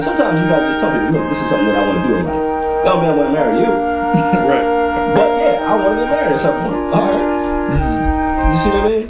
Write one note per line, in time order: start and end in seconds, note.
0.00 3.34 D#4
0.00 1.13 D#4
0.00 1.11 A#4
0.00 1.11 G5
1.13 2.21 G#3
1.13 2.24 C5
1.13 2.24 G#5
2.21 3.32 D#3
2.21 8.36 A#4
2.21 3.35 G5
3.35 5.57 A#3
3.35 5.55 D4
3.35 5.57 F5
5.55 6.66 D#4
5.55 6.68 D#4
5.55 6.68 G5
6.68 7.78 D4
6.68 7.80 F4
6.68 7.78 G#5
7.78 8.88 D#4
7.78 8.88 G5
8.36 8.88 C5